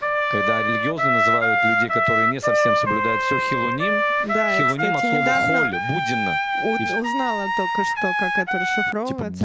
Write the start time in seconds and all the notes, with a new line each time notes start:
0.01 D5
0.97 E5
1.40 F5
1.88 E5
2.42 D5
2.86 C5
3.79 D5
4.28 E5
4.77 F5
5.72 G5
7.03 A#5
7.96 G#5
8.46 F#5